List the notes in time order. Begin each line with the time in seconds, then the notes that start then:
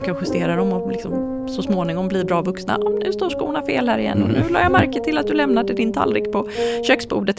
0.00 C#4
0.29 C4
0.54 A#3
1.10 C4
1.64 C#4
2.18 F#3
2.72 G#3
3.26 C#4
4.66 C4
4.92 A#3
5.18 G#3
5.45 G3
6.00 G#3
6.54 A#3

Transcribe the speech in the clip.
kan justera dem och liksom så småningom bli bra vuxna. Oh, nu står skorna fel här igen och nu la jag märke till att du lämnade din tallrik på köksbordet